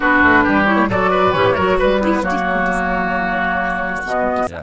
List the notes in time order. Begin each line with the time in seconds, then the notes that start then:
0.00 B3 D4 F#4 B4
0.22 A3
0.43 G3 G4
0.65 E4 C#5
0.89 F#3 F#4 A4 D5
1.10 B4
1.33 E3 G4 C#5
1.55 F#3 F#4 A#4
1.79 G3 B4
2.00 B3 E4
2.22 F#3 A#3 F#4 C#5
4.04 B2 B3 D#5